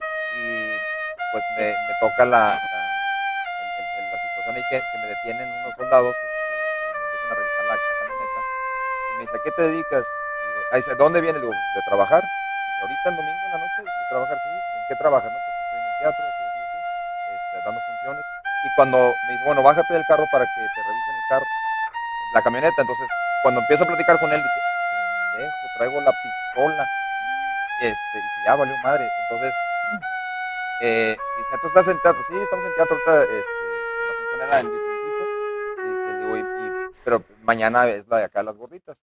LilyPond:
\new Staff \with { instrumentName = "trumpet" } { \time 4/4 \tempo 4 = 52 dis''4 f''4 g''4 f''4~ | f''4 dis''4 d''4 c''4 | d''2 g''2 | f''1 |
g''2 a''4 ais''4 | f''2 fis''4 g''4 | gis''4 f''4 fis''4 cis''4 | b'4 ais'4 gis'4 fis'4 | }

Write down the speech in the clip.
y pues me, me toca la, la, el- el- el- la situación ahí que, que me detienen unos soldados este, y me empiezan a revisar la, la camioneta y me dice, ¿a qué te dedicas? Digo, ah, dice, ¿dónde vienes? Digo, de trabajar. Dice, ahorita en domingo en la noche, de trabajar, sí. ¿En qué trabajas? No, pues estoy en el teatro, así, así, así, este, dando funciones. Y cuando me dice, bueno, bájate del carro para que te revisen el carro, la camioneta. Entonces, cuando empiezo a platicar con él, dije, pendejo, traigo la pistola. Este, y ya valió madre. Entonces, eh, dice, ¿tú estás en teatro? Sí, estamos en teatro ahorita, este, la función era el Virgencito. Dice, le digo, y, y- pero mañana es la de acá, las gorditas.